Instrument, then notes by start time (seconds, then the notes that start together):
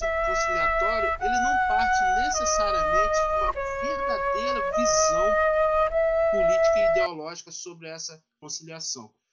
flute
0.00 E5
1.19 F#5
2.33 D#5
3.55 C#5
4.71 D#5
5.90 E5